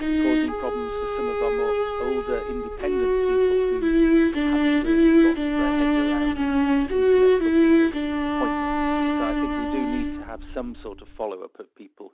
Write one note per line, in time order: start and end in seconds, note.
0.00 0.47 D#4
0.47 2.78 G#4
2.80 3.81 F#4
3.81 4.32 E4
4.34 4.85 D4
4.85 5.35 E4
5.35 6.36 D4
6.36 6.87 C#4
6.90 7.40 F#4
7.40 7.91 E4
7.93 10.23 D4